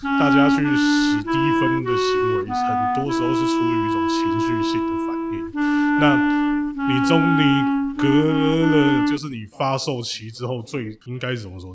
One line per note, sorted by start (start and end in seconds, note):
0.03 0.61 C#4
0.61 1.22 D4
1.24 1.82 E4
1.82 2.43 F#4
2.46 3.05 B3
3.05 5.50 E4
5.53 6.74 D4
6.74 7.95 C#4
7.95 8.24 D4
8.24 8.55 C#4
8.58 9.18 D4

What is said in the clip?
大家去洗低分的行为，很多时候是出于一种情绪性的反应。那你中你隔了，就是你发售期之后最应该怎么说？